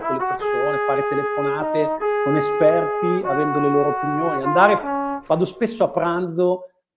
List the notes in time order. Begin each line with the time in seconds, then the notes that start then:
0.00 E4
0.19 F#4
0.40 G#4
1.60 D#4
2.00 G#4
3.24 F#4
4.43 F4
4.82 C#4